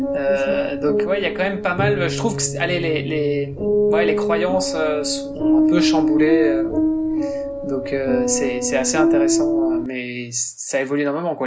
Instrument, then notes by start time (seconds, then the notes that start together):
tuba
0.00 C#4
0.87 G#3
1.77 C#3
3.59 G#3
4.48 C#4
5.40 D#4
6.25 E4
6.72 D#4
7.16 C#4
8.06 B3
8.94 E4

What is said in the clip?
euh, donc ouais, il y a quand même pas mal. Je trouve que allez les les ouais les croyances euh, sont un peu chamboulées. Euh. donc euh, c'est c'est assez intéressant, mais ça évolue énormément quoi.